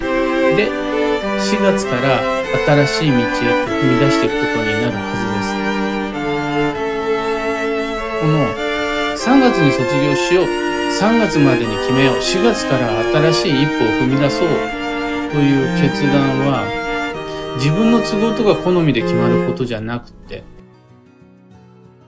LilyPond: <<
  \new Staff \with { instrumentName = "violin" } { \time 4/4 \tempo 4 = 98 c''4 d''2 e''4 | fis''4 g''4 e''4 fis''4 | g''2 f''4 e''4~ | e''2 f''4 g''4 |
a''4 ais''4 g''8 gis''8 ais''4 | gis''2 g''4 f''4~ | f''4 g''2 f''4 | dis''2. c''4 | }
  \new Staff \with { instrumentName = "violin" } { \time 4/4 g'4. a'8 b'4 c''4~ | c''4 b'4 a'2 | ais'2 a'2~ | a'4 cis''4 d''4 c''4~ |
c''4 ais'2 dis''4~ | dis''4 d''4 ais'4 c''4 | ais'1~ | ais'2. gis'4 | }
  \new Staff \with { instrumentName = "viola" } { \time 4/4 e'4 d'4 g'2 | a'4 d'4 e'4 d'4~ | d'2. cis'4~ | cis'4 a'2 g'4 |
f'2 dis'8 f'8 g'4 | f'8 dis'8 f'4 dis'2 | d'4 dis'2~ dis'8 d'8 | g'2. f'4 | }
  \new Staff \with { instrumentName = "cello" } { \time 4/4 c'4 b4 g4 c'4 | b8 a8 b4 cis'4 d'4 | g2 d4 a4~ | a2 d'4 e'4 |
f'4 d'4 dis'4 b4 | c'4 ais4 dis'4 a4 | ais4 dis8 f8 g8 gis8 ais4 | dis2. f4 | }
>>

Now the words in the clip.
で 4月から新しい道へと踏み出していくことになるはずです。この 3月に卒業しよ う。3月までに決めよう。4月から新しい一歩を踏み出そ うという決断は自分の都合とか好みで決まることじゃなくて、